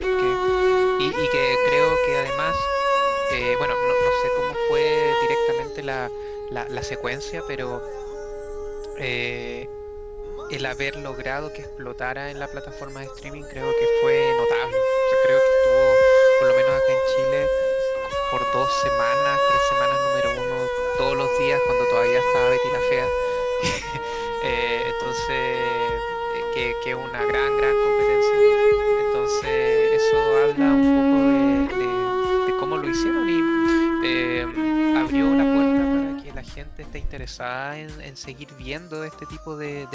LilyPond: \new Staff \with { instrumentName = "violin" } { \time 4/4 \tempo 4 = 53 fis'4 b'4 cis''4 b'4 | ais'4 gis'2.~ | gis'1 | ais'4 c''2. |
cis''2 b'2~ | b'4 ais'2. | gis'2 a'4 cis'4 | fis'4 e'4. dis'8 cis'4 | }